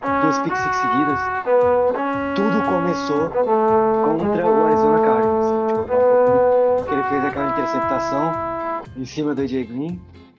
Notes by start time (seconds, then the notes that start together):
0.02 C#4
0.49 F#4
1.45 B3
1.95 C#4
3.33 B3
3.45 A3
4.21 G#3
4.41 A3
5.87 B3
6.86 F#4
7.36 E4